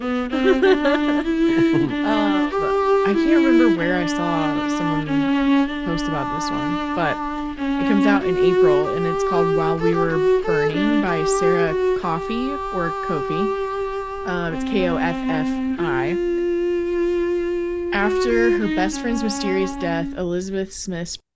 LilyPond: \new Staff \with { instrumentName = "viola" } { \time 4/4 \tempo 4 = 95 b8 c'8 d'4 e'4 d'4 | g'4 e'4 d'2 | cis'4 d'2. | cis'4 fis'4 g'4. a'16 g'16 |
fis'8 a'8 d'8 g'4 fis'8 g'4~ | g'2. c'4~ | c'4 f'2.~ | f'8 fis'8 f'8 dis'8 cis'2 | }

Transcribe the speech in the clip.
tonight. um, I can't remember where I saw someone post about this one, but it comes out in April and it's called While We Were Burning by Sara Coffey or Koffi. Um, it's K O F F I. After her best friend's mysterious death, Elizabeth Smith's